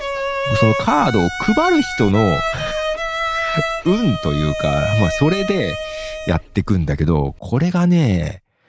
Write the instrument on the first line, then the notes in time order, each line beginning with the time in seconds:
violin
0.00 C#5
0.86 F#5
2.13 E5
2.57 D#5
2.97 E5
3.85 D#5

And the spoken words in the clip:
そのカードを配る人の運というか、まあそれでやってくんだけど、これがね、